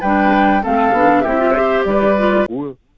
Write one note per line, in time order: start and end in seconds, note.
0.00 0.63 G3
0.00 0.62 D4
0.00 0.62 B4
0.00 0.63 G5
0.62 0.92 A3
0.62 0.93 C4
0.62 1.22 A4
0.62 1.20 F5
0.92 1.23 B3
0.92 1.26 D4
1.20 1.85 C4
1.20 1.38 E4
1.20 1.53 G4
1.20 1.82 E5
1.38 1.53 F4
1.53 2.16 G4
1.53 1.84 C5
1.84 2.46 G3
1.84 2.46 B4
1.84 2.46 D5
2.17 2.46 F4